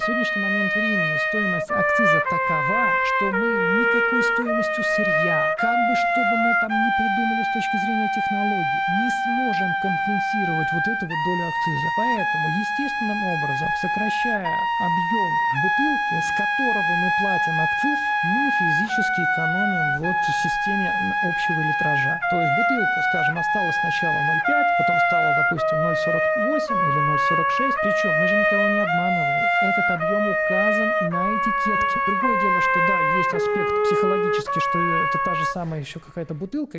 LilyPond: \new Staff \with { instrumentName = "trumpet" } { \time 4/4 \tempo 4 = 54 dis''4. d''8 c''4 ais'4 | dis''4 f''4 g''2~ | g''2 ais''4 gis''4~ | gis''4 ais''4 gis''2~ |
gis''4 fis''4 gis''2 | f''8 fis''8 gis''4 f''4 dis''4 | cis''4 dis''4 f''4 dis''4 | cis''4 c''4 gis'4 cis''4 | }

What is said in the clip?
сегодняшний момент времени стоимость акциза такова, что мы никакой стоимостью сырья, как бы чтобы мы там не придумали с точки зрения технологий, не сможем компенсировать вот эту вот долю акциза. Поэтому естественным образом, сокращая объем в бутылке, с которого мы платим акциз, мы физически экономим вот в системе общего литража. То есть бутылка, скажем, осталась сначала 0,5, потом стала, допустим, 0,48 или 0,40 46. Причем мы же никого не обманываем. Этот объем указан на этикетке. Другое дело, что да, есть аспект психологический, что это та же самая еще какая-то бутылка